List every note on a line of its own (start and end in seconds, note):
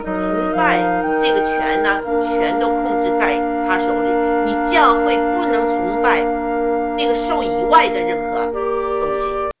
0.00 0.54 F#3
0.00 2.01 D#4
0.00 9.50 A#4
0.00 0.53 D#5
0.53 1.03 F3
0.53 1.02 F5
1.02 2.03 D#3
1.02 2.02 G5
2.04 9.51 A#3
2.04 8.52 D4
2.04 8.53 F5
8.52 9.51 G4
8.52 9.51 D5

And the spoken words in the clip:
崇拜这个权呢，全都控制在他手里。你教会不能崇拜这个兽以外的任何东西